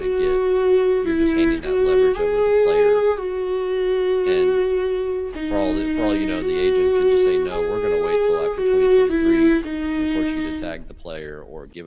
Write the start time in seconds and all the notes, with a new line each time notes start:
0.00 F#4
1.05 E4
1.64 F#4
2.14 G#4
3.18 F#4
5.34 D#4
6.41 F#4
7.50 G#4
8.57 F#4
9.09 E4
9.63 D#4